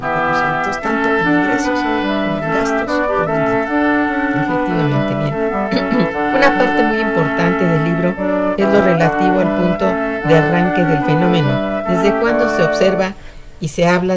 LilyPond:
<<
  \new Staff \with { instrumentName = "flute" } { \time 4/4 \tempo 4 = 147 e''2. fis''4~ | fis''4 e''2 d''4 | e''4 fis''2. | e''2. fis''4~ |
fis''4 e''2. | d''4 e''4 fis''4 e''4~ | e''4 fis''2. | e''2 d''2 | }
  \new Staff \with { instrumentName = "oboe" } { \time 4/4 g'2 a'2 | b'2 a'8 g'8 fis'8 d'8 | a'2. b'4~ | b'4 a'2.~ |
a'1~ | a'4 g'4 fis'4 b'4 | a'2. b'4~ | b'4 a'8 g'8 fis'2 | }
  \new Staff \with { instrumentName = "clarinet" } { \time 4/4 b2 cis'4 d'4~ | d'2 cis'4 d'8 g'8 | cis'4 d'2.~ | d'4 cis'8 b8 cis'4 d'4~ |
d'4 cis'2. | d'4 cis'4 d'2 | cis'4 d'2.~ | d'4 cis'4 a2 | }
  \new Staff \with { instrumentName = "bassoon" } { \time 4/4 e2 a4 d'8 cis'8 | b8 a8 g4 a4 b4 | a4 d'4 cis'4 b8 a8 | g4 a8 g8 fis8 e8 d8 e8 |
fis8 d8 a2. | fis4 e4 d4 g4 | a4 d4 d'8 cis'8 b8 a8 | g4 a4 d2 | }
>>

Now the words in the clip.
la corrupción. Entonces, tanto en ingresos como en gastos como en deuda. Efectivamente, bien. Una parte muy importante del libro es lo relativo al punto de arranque del fenómeno. ¿Desde cuándo se observa y se habla